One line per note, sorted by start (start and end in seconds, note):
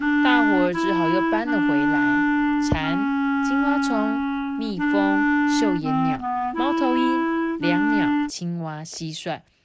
0.00 0.70 D4
0.72 1.42 E4
1.43 2.79 D4
2.79 4.73 C#4
4.77 5.81 D4
5.81 6.17 C4
6.19 6.53 B3
6.53 7.59 E4
7.59 8.29 D4